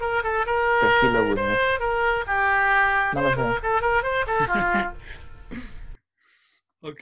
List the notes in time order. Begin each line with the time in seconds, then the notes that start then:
0.00 A#4
0.23 A4
0.46 A#4
1.36 C5
1.79 A#4
2.27 G4
3.16 C5
3.36 A#4
3.62 A4
3.81 A#4
4.03 C5
4.27 A4
4.47 F4